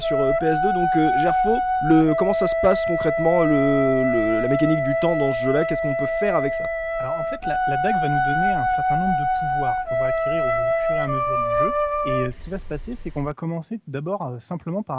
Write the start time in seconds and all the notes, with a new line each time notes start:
0.00 E5
0.39 F#5
2.05 E5
7.39 F#5
9.85 E5
11.07 D5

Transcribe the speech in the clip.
sur euh, PS2, donc euh, Gerfo, le, comment ça se passe concrètement, le, le, la mécanique du temps dans ce jeu-là, qu'est-ce qu'on peut faire avec ça? Alors en fait, la, la dague va nous donner un certain nombre de pouvoirs qu'on va acquérir au fur et à mesure du jeu. Et euh, ce qui va se passer, c'est qu'on va commencer d'abord euh, simplement par